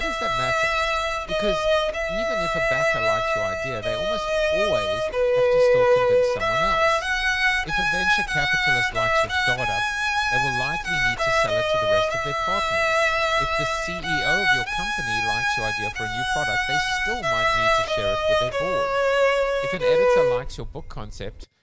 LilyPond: \new Staff \with { instrumentName = "violin" } { \time 4/4 \tempo 4 = 94 e''2 dis''4 e''4~ | e''2 dis''2 | b'2 e''4 fis''4 | gis''4 fis''4 e''8 fis''8 gis''4~ |
gis''4 fis''8 e''8 dis''4 e''4~ | e''2 fis''4 gis''4~ | gis''4 fis''2 e''4 | dis''4 cis''2 b'4 | }